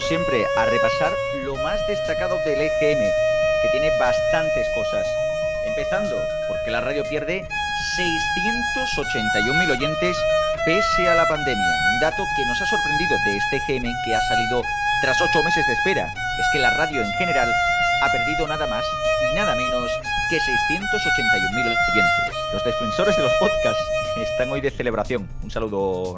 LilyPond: \new Staff \with { instrumentName = "violin" } { \time 4/4 \tempo 4 = 78 cis''2 dis''2~ | dis''1~ | dis''4.~ dis''16 gis''2 fis''16~ | fis''8. dis''4 e''4 fis''4 gis''16~ |
gis''2 fis''4 gis''4~ | gis''4 fis''4 f''2 | dis''2 gis''4 fis''4 | f''4 dis''2. | }